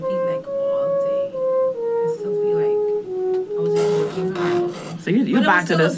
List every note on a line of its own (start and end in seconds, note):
0.00 0.43 C5
0.44 1.30 C#5
1.31 1.74 C5
1.74 2.17 A#4
2.17 3.03 G#4
3.04 3.46 F#4
3.46 4.10 G#4
4.12 4.33 F#4
4.33 4.77 F4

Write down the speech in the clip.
feet like all day. I still feel like I was just working hard. So you you But back to this